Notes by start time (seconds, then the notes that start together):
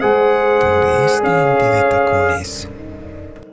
0.00 G#3 G#4 C5 F#5
1.21 C#4 C#5 F5